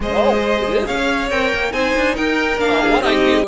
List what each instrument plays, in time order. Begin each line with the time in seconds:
0.00 cello G#3, viola G#4, violin C5 D#5
0.86 cello C#4, violin C#5 F5
1.30 cello C4, viola A#4, violin G5
1.53 cello A#3
1.71 cello C4, viola D#4, violin C5 G#5
1.95 cello D4
2.15 cello D#4, violin A#4 G5
2.57 cello A#3, viola D4, violin F5
2.80 violin G#4
3.01 cello C4, viola D#4, violin G4 D#5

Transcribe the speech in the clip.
No, it isn't. Uh, what I do,